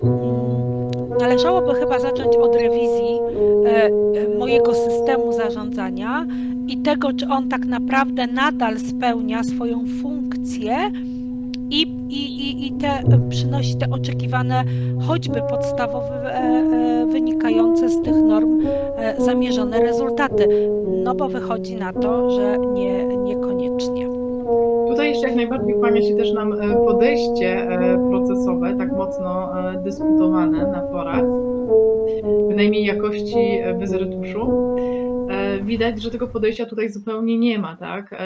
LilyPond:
\new Staff \with { instrumentName = "tuba" } { \time 4/4 \tempo 4 = 54 b,4 b4 ais4 gis4 | ais4 b2.~ | b2.~ b8. b,16~ | b,4.~ b,16 cis'4 dis'4 e'16~ |
e'16 dis'8 cis'8 b8 ais8 gis8 fis4 b16~ | b2 ais4 gis4 | ais4 b4 cis'4 dis'8 cis'8 | b8 a8 gis4 ais8 fis8 b4 | }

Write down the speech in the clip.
mm, należałoby chyba zacząć od rewizji e, mojego systemu zarządzania i tego, czy on tak naprawdę nadal spełnia swoją funkcję i, i, i, i te, e, przynosi te oczekiwane, choćby podstawowe, e, e, wynikające z tych norm zamierzone rezultaty. No bo wychodzi na to, że nie, niekoniecznie. Tutaj jeszcze jak najbardziej kłania się też nam podejście procesowe, tak mocno dyskutowane na forach, bynajmniej jakości bez retuszu. Widać, że tego podejścia tutaj zupełnie nie ma, tak?